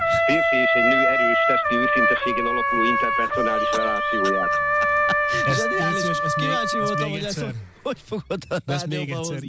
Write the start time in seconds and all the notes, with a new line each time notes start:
0.00 E5
1.63 D5
2.20 C#5
3.30 D5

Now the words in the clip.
férfi és egy nő erős testi őszinteségen alapuló interpersonális relációját. Ez, Zseniális. Ez, ez Kíváncsi még, voltam, hogy ezt hogy fogod a Ezt még egyszer hozni.